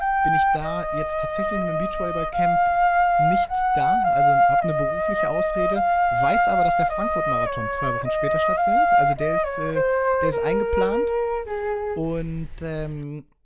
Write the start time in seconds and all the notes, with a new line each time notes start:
0.00 G5
0.60 D#5
2.32 F5
3.48 F#5
4.04 F5
4.61 D#5
5.75 F5
6.89 D#5
7.46 C#5
8.04 D#5
8.57 F5
9.17 D#5
9.44 C#5
9.74 C5
10.31 A#4
11.45 G#4